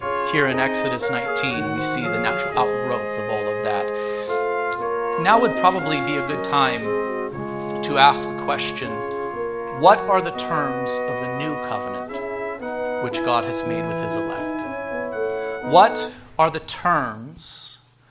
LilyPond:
<<
  \new Staff \with { instrumentName = "trumpet" } { \time 4/4 \tempo 4 = 119 cis''4 dis''4 f''4 fis''4 | f''4 dis''2.~ | dis''8 f''4 cis''4 dis''4 f''8~ | f''8 dis''2 cis''4.~ |
cis''1~ | cis''8 dis''2.~ dis''8 | e''4 fis''4 gis''2~ | gis''2 fis''2 | }
  \new Staff \with { instrumentName = "horn" } { \time 4/4 gis'2 cis''4. c''8 | cis''4 c''2.~ | c''4. ais'4 gis'8 fis'8 f'8~ | f'8 ais'4 gis'8 fis'8 f'4.~ |
f'4. gis'4 ais'4.~ | ais'8 b'2.~ b'8 | gis'4 b'2.~ | b'4 cis''2 b'8 a'8 | }
  \new Staff \with { instrumentName = "trombone" } { \time 4/4 f'4 dis'4 ais'8 gis'8 fis'4 | gis'1~ | gis'8 f'2 dis'4 cis'8~ | cis'4. c'4 gis4.~ |
gis4. f'2 fis'8~ | fis'1 | e'4 dis'4 e'2~ | e'2. dis'4 | }
  \new Staff \with { instrumentName = "tuba" } { \time 4/4 cis'4 c'4 ais4 dis4 | f8 fis8 gis2.~ | gis8 a4 ais4 c'4 cis'8~ | cis'8 fis4 gis4 cis4.~ |
cis4. cis'4 ais4 fis8~ | fis8 b2.~ b8 | cis'4 b4 e'4 e4 | e'8 dis'8 cis'8 b8 a4 b4 | }
>>